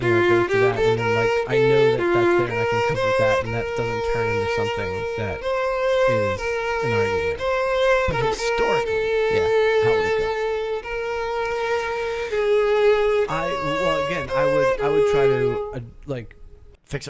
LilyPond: \new Staff \with { instrumentName = "violin" } { \time 4/4 \tempo 4 = 122 f'4 g'8 a'8 ais'4 a'4 | f'4 ais'4 c''4 ais'4~ | ais'2. c''4~ | c''4 ais'2 c''4~ |
c''8 ais'16 a'16 ais'4 a'2~ | a'2 ais'2~ | ais'4 gis'2 cis''4~ | cis''4 c''4 gis'2 | }